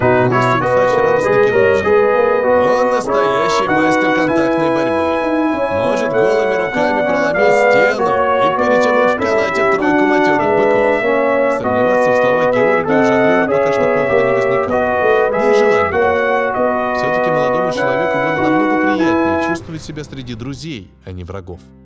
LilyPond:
<<
  \new Staff \with { instrumentName = "trumpet" } { \time 4/4 \tempo 4 = 98 b'8 cis''8 dis''2.~ | dis''4 cis''4 fis''4 gis''4~ | gis''2 fis''2 | f''4 cis''4 d''4 e''4 |
fis''4 e''2 dis''4~ | dis''8 e''8 fis''4 e''2 | dis''4 e''4 fis''4 dis''4~ | dis''4 fis''2 gis''4 | }
  \new Staff \with { instrumentName = "horn" } { \time 4/4 fis'4 b'4. cis''8 b'4~ | b'4 gis'8 ais'8 b'2~ | b'4 cis''2 d''4~ | d''4 cis''4 b'4 a'8 g'8 |
fis'4 b'4 cis''4 b'4~ | b'4 dis''4 cis''2 | b'2 cis''4 b'4~ | b'1 | }
  \new Staff \with { instrumentName = "trombone" } { \time 4/4 dis'8 e'8 fis'4 gis'8 ais'8 gis'4 | fis'4 e'4 fis'4 e'4~ | e'2. d'8 cis'8 | b4 fis'2 e'4 |
d'2 cis'4 fis'4~ | fis'8 gis'8 a'4 gis'4 g'4 | fis'4 gis'4 fis'2~ | fis'4 e'4 fis'4 e'4 | }
  \new Staff \with { instrumentName = "tuba" } { \time 4/4 b,4 b8 ais8 gis8 g8 gis8 ais8 | b4 cis'4 dis'4 e'4~ | e'8 dis'8 cis'8 b8 a4 b4 | gis4 ais4 b4 cis'4 |
d'4 gis4 ais4 b4~ | b4 c'4 cis'8 b8 ais4 | b8 a8 gis4 ais4 b4~ | b4 cis'4 dis'4 e'4 | }
>>